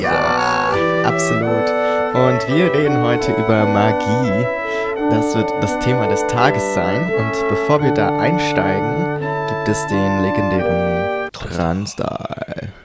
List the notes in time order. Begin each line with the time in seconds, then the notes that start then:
0.00 B3 F#4 B4 D5
0.38 C#5
0.69 E3 G4 D5
1.09 C#5 E5
1.40 A4 D5 F#5
1.46 B3
2.13 C#4 C#5 E5
2.47 G4 B4
2.83 D4 F#4 A4 F#5
3.18 C#4 E4
3.56 B3 D4 B4
4.24 C#4 E4 E5
4.61 A4
4.95 D4 F#5
5.32 C#4
5.67 B3 B4
6.02 A3
6.36 G3 E5
7.07 A3 C#4 A4
7.78 D3 D4 F#5
9.19 C#4 E4 A5
9.88 D4 F4 D5
10.58 A#3 G4 G5